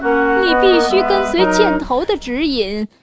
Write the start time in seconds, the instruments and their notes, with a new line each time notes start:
0.00 bassoon A#3, clarinet C#4, oboe F#4, flute F#5
0.46 bassoon B3, clarinet B3, flute D#5
0.71 bassoon A#3
0.89 bassoon G#3, oboe B4, flute E5
1.35 bassoon F#3, clarinet D#4, oboe A#4, flute D#5